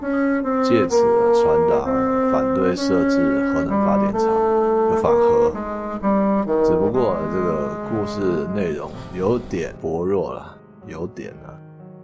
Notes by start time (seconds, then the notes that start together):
0.00 C#4
0.42 C4
0.89 A#3
1.83 C4
2.75 C#4
3.68 G3
4.12 A3
5.04 A#3
5.53 G#3
6.02 G3
6.45 D#3
6.92 G#3